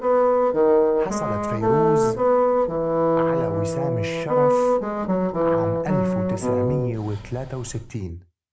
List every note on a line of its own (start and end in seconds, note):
0.00 0.53 B3
0.53 1.06 D#3
1.09 1.60 G#3
1.60 2.13 A3
2.16 2.67 B3
2.67 4.26 E3
4.27 4.80 B3
4.80 5.06 G#3
5.06 5.32 F#3
5.32 5.85 E3
5.87 6.38 F#3
6.38 6.91 B2